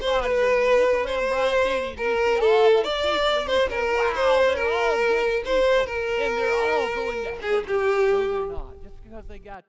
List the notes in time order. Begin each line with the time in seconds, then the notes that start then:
0.00 C5
0.21 B4
1.06 C5
1.97 A#4
2.40 A4
2.83 D5
3.47 C5
3.69 A#4
4.15 C5
4.55 A#4
5.44 C5
5.86 A#4
7.41 G#4
7.67 G4